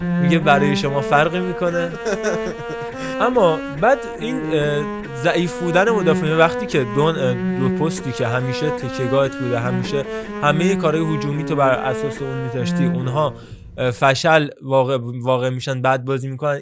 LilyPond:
\new Staff \with { instrumentName = "cello" } { \time 4/4 \tempo 4 = 143 f4 g4 a4 ais4 | c'8 ais8 a4 ais4 c'4 | cis'4 ais4 dis4 gis4 | ais4 b4 fis4 b4 |
gis4 fis2 ais4 | b4 c'4 cis'4 fis8 gis8 | a8 gis8 fis4 gis4 cis4 | a4 ais4 f4 ais,4 | }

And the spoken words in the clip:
میگه برای شما فرقی می‌کنه. اما بعد این ضعیف بودن مدافعین وقتی که دو, دو پستی که همیشه تکیگاهت بوده همیشه همه کارهای هجومی تو بر اساس اون میذاشتی اونها فشل واقع, واقع میشن بد بازی می‌کنن.